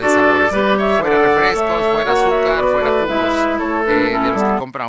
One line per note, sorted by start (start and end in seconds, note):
0.00 0.50 D4
0.00 0.50 F#4
0.00 0.52 A4
0.00 0.78 D5
0.50 1.01 G3
0.50 1.03 G4
0.50 0.78 B4
0.78 1.03 C#5
0.78 1.03 E5
1.01 1.52 D3
1.01 2.04 A4
1.01 1.53 D5
1.01 1.54 F#5
1.53 2.05 A3
1.53 2.55 C#5
1.53 2.05 E5
2.04 2.56 A#3
2.04 3.06 F#4
2.04 2.29 F#5
2.29 2.55 E5
2.56 2.80 B3
2.56 3.58 B4
2.56 3.07 D5
2.80 3.05 A3
3.07 3.60 G#3
3.07 3.84 E4
3.07 3.59 E5
3.58 4.34 A3
3.58 4.10 A4
3.58 3.84 C#5
3.85 4.10 D4
3.85 4.10 B4
4.10 4.35 C#4
4.10 4.61 E4
4.10 4.61 A4
4.34 4.59 G3
4.34 4.61 B3